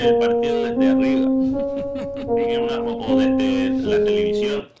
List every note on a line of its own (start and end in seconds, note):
0.00 0.75 A#3
0.75 1.52 C4
1.52 2.27 C#4
2.27 3.04 A#3
3.06 3.83 C4
3.85 4.60 G#3